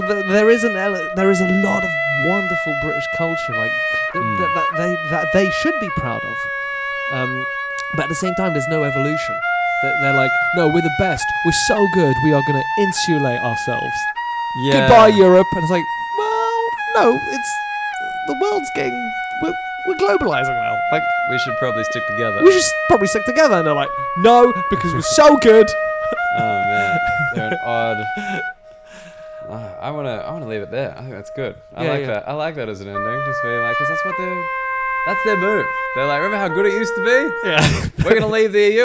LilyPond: \new Staff \with { instrumentName = "trumpet" } { \time 4/4 \tempo 4 = 51 dis''4 e''2 dis''8 cis''8 | dis''4 cis''2 e''4 | f''4 fis''8 gis''8 a''4 gis''4 | ais''2~ ais''16 gis''4 fis''8.~ |
fis''4~ fis''16 f''4 dis''4.~ dis''16~ | dis''16 cis''4 dis''4 f''4 fis''8.~ | fis''16 dis''2.~ dis''8. | d''4 c''2 ais'4 | }